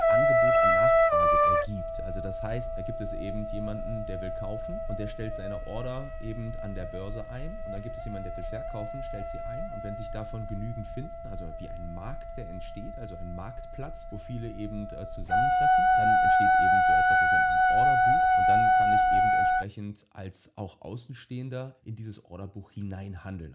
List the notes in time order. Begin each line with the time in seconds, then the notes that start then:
0.00 E5
1.09 D5
1.62 E5
15.28 F#5